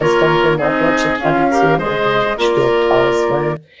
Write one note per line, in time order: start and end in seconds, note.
0.00 0.60 A#3
0.00 0.58 F4
0.00 0.57 A#4
0.00 0.58 C#5
0.57 1.18 C4
0.57 1.18 D#4
0.57 1.46 G#4
0.57 1.18 D#5
1.18 1.77 C#4
1.18 1.51 F4
1.18 1.78 F5
1.50 1.80 G4
1.50 1.78 A#4
1.77 2.37 G#3
1.77 2.37 G#4
1.77 2.37 C5
1.77 2.38 D#5
2.37 3.56 A#3
2.37 3.56 F4
2.37 3.56 A#4
2.37 3.57 D5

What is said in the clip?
Das ist, glaube ich, eine norddeutsche Tradition und die stirbt aus, weil